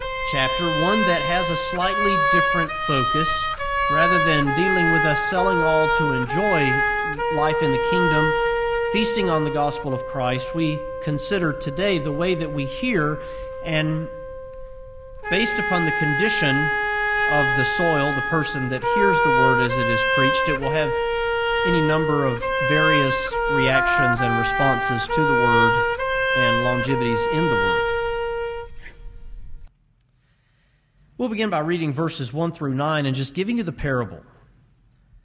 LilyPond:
\new Staff \with { instrumentName = "oboe" } { \time 4/4 \tempo 4 = 67 c''2 cis''4 dis''4 | cis''4 gis'4 ais'4 gis'4 | ais'2. c''4~ | c''1~ |
c''4 gis'2.~ | gis'4 ais'4 c''4 ais'4~ | ais'4 c''4 ais'8 f'8 g'4 | ais'4 c''4 ais'2 | }